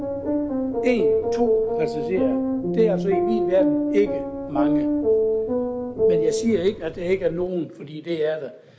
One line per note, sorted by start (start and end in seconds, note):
0.00 0.24 C#4
0.25 0.49 D4
0.49 0.73 C4
0.73 0.97 A#3
0.97 1.21 A3
1.23 1.44 A#3
1.44 1.66 A3
1.66 2.14 A#3
2.15 2.62 C4
2.62 3.10 F3
3.11 3.56 F4
3.56 4.04 D4
4.05 4.52 C#4
4.55 5.02 D4
5.02 5.48 A3
5.48 5.95 B3
5.97 6.45 A3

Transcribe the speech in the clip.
en, to passagerer, det er altså i min verden ikke mange. Men jeg siger ikke, at det ikke er nogen, fordi det er der.